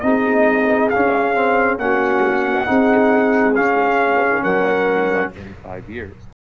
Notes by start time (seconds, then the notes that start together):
0.00 C4 D#4 G#4 D#5
0.89 C#4 F5
0.96 C#4
1.34 C4
1.78 A#3 C#4 F#4 F#5
2.65 C4 D#4 G#4
3.55 C#4 F5
4.42 F#3 A#4 F#5